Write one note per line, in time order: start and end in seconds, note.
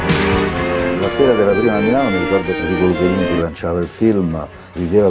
0.00 0.49 G3
0.00 0.50 D4
0.00 0.50 G4
0.00 0.49 A#4
0.49 0.98 A3
0.49 0.99 C4
0.49 1.46 F4
0.49 0.98 C5
0.98 1.73 A#3
0.98 1.49 A#3
0.98 1.47 D5
1.46 1.97 D#3
1.46 1.71 G4
1.46 1.96 G5
1.71 1.97 C4
1.71 1.95 A4
1.96 2.45 A#3
1.96 2.43 D4
1.96 2.90 A#4
1.96 2.43 F5
2.43 2.68 D#4
2.43 2.94 D#4
2.43 2.92 G5
2.69 2.93 D4
2.90 3.42 A3
2.90 3.42 C4
2.90 3.39 C5
2.90 3.17 F5
3.18 3.42 D#5